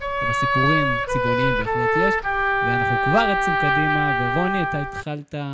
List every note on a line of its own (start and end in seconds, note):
0.00 1.07 C#5
1.07 1.64 B4
1.65 2.21 A4
2.23 5.03 G4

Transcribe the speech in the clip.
אבל סיפורים צבעוניים בהחלט יש, ואנחנו כבר רצים קדימה, ורוני, אתה התחלת